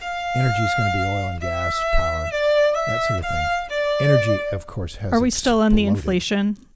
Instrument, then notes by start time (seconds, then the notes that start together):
violin
0.00 F5
1.41 E5
2.31 D5
2.74 E5
3.22 F5
3.70 D5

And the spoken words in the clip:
Energy is going to be oil and gas, power, that sort of thing. Energy, of course, has. Are we still on the inflation